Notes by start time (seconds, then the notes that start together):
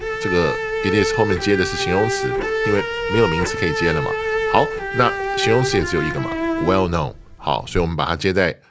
0.00 A4
1.37 G4
2.41 A4
2.75 A#4
3.45 A4
4.78 G4
5.81 F4
6.15 E4